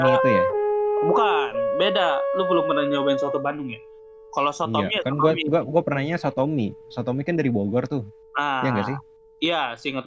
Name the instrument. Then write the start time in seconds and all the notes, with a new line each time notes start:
horn
0.01 C5
0.50 G#4
1.51 C#5
3.48 A4